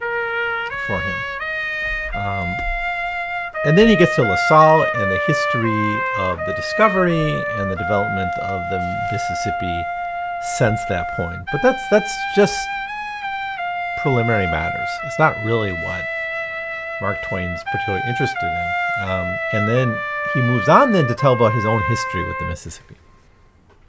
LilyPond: \new Staff \with { instrumentName = "trumpet" } { \time 4/4 \tempo 4 = 85 ais'4 cis''4 dis''4 f''4~ | f''4 dis''4 f''8 dis''8 d''4 | c''4 dis''4 d''4 f''4~ | f''1~ |
f''16 g''2 gis''8 g''8 f''8.~ | f''4~ f''16 e''2~ e''8.~ | e''4 g''4 f''4 e''4 | d''2 c''2 | }